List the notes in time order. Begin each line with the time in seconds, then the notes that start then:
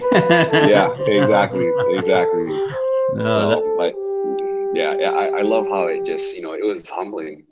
0.00 B4
0.49 A4
0.71 B4
0.98 C5
1.50 B4
1.99 A4
2.45 G4
2.70 C5
3.17 B4
3.46 A4
3.92 G4